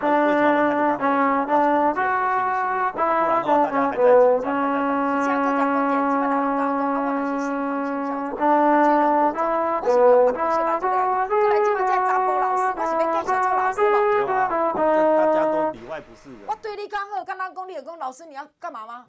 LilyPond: \new Staff \with { instrumentName = "trombone" } { \time 4/4 \tempo 4 = 122 d'2 cis'4 d'4 | fis'2 e'4 d'8 cis'8 | b4 cis'2.~ | cis'1~ |
cis'4 d'2 e'4 | b4 e'4 fis'4 gis'4 | fis'2 e'4 fis'4 | gis'4 fis'8 e'8 dis'2 | }